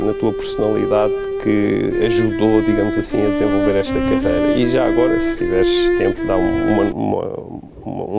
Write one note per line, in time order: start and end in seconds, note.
0.00 1.91 G4
1.91 2.29 F4
2.29 3.06 E4
3.10 3.85 D4
3.85 4.21 C4
4.21 4.59 D4
4.60 5.37 E4
5.37 6.14 F4
6.17 6.92 E4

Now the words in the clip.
na tua personalidade que ajudou, digamos assim, a desenvolver esta carreira? E já agora, se tiveres tempo, dá um uma, uma,